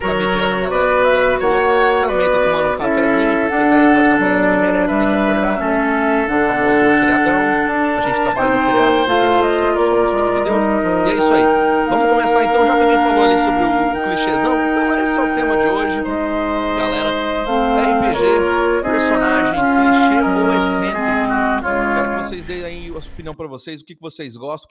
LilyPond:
<<
  \new Staff \with { instrumentName = "flute" } { \time 4/4 \tempo 4 = 86 cis''4 d''8 e''8 fis''4 d''4 | e''4 fis''4 d''4 e''4~ | e''4 fis''2 a''4 | g''4 f''8 dis''8 d''4 dis''4 |
g''4 f''2. | g''2. dis''4~ | dis''4 f''4 cis''4 dis''4 | f''4 dis''2 cis''4 | }
  \new Staff \with { instrumentName = "oboe" } { \time 4/4 ais'4 b'4 cis''4 b'4 | a'2. b'4 | a'2.~ a'8 ais'8 | c''2 ais'2~ |
ais'1~ | ais'2. c''4~ | c''2 ais'4 gis'8 fis'8 | f'4 ais'4 gis'8 fis'8 f'4 | }
  \new Staff \with { instrumentName = "clarinet" } { \time 4/4 fis'1 | e'4 d'2. | cis'4 d'2. | dis'4 f'2 dis'4~ |
dis'2 d'2 | dis'1~ | dis'4 c'4 f'4 dis'4 | cis'2 c'4 gis4 | }
  \new Staff \with { instrumentName = "bassoon" } { \time 4/4 fis4 b4 ais4 b4 | cis'4 d'4 fis4 g4 | a4 d2 d'4 | c'8 ais8 a4 ais8 gis8 g8 f8 |
dis4 ais2. | dis'2 dis4 gis4~ | gis4 a4 ais4 c'4 | cis'4 fis4 gis4 cis4 | }
>>